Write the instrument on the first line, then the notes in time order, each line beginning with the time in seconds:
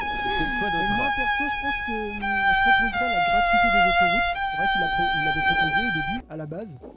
violin
0.00 G#5
2.21 G5
2.92 F5
4.34 G5